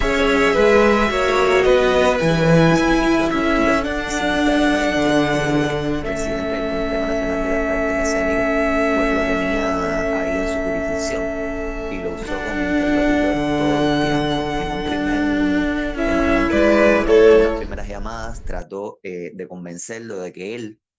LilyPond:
<<
  \new Staff \with { instrumentName = "violin" } { \time 4/4 \tempo 4 = 109 e''2. dis''4 | gis''2 e''4 fis''4~ | fis''2. e''4~ | e''1~ |
e''1~ | e''2~ e''16 fis''4.~ fis''16~ | fis''1~ | fis''4 e''4 d''4 cis''4 | }
  \new Staff \with { instrumentName = "violin" } { \time 4/4 cis''4 b'4 cis''4 b'4~ | b'2 a'2~ | a'1~ | a'1~ |
a'1~ | a'1~ | a'1~ | a'2 b'4 a'4 | }
  \new Staff \with { instrumentName = "viola" } { \time 4/4 gis'2 fis'2 | e'2. d'4~ | d'2. cis'4~ | cis'1~ |
cis'1~ | cis'2~ cis'16 d'4.~ d'16~ | d'1~ | d'4 e'2. | }
  \new Staff \with { instrumentName = "cello" } { \time 4/4 cis'4 gis4 ais4 b4 | e4 e'4 cis'4 d'4~ | d'4 d2 a4~ | a1~ |
a1~ | a2~ a16 d'4.~ d'16~ | d'16 d2~ d8. d'4~ | d'4 cis'4 gis4 a4 | }
>>